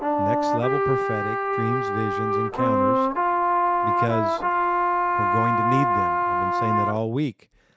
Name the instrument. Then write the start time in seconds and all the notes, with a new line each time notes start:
trombone
0.00 D4
0.62 G4
2.56 C4
3.15 F4
4.09 E4
4.41 F4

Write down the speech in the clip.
next level prophetic dreams, visions, encounters, because we're going to need them. I've been saying that all week.